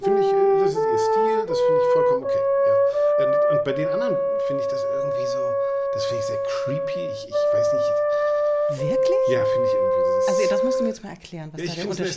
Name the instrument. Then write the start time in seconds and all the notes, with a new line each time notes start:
horn
0.01 G4
0.73 A4
1.48 B4
2.22 C#5
2.93 D5
3.66 C#5
7.31 D5
8.78 C5